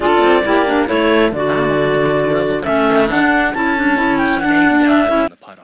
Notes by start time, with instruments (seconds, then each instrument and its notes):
0.00 cello D4, clarinet F4 D5, saxophone A4
0.22 cello C4
0.43 cello A#3, clarinet E4, saxophone G4
0.66 clarinet D4
0.86 cello A3, clarinet E4 C#5, saxophone A4
1.32 cello D3, clarinet F#4 D5
2.64 cello A3, clarinet C#4 E5
3.07 clarinet D4 F#5, cello D4
3.53 cello C#4, clarinet E4 A5
3.76 clarinet D4
3.96 clarinet E4
4.17 clarinet G5
4.39 clarinet D4 F#5, cello D4
4.86 clarinet E5
5.07 cello C#4, clarinet E4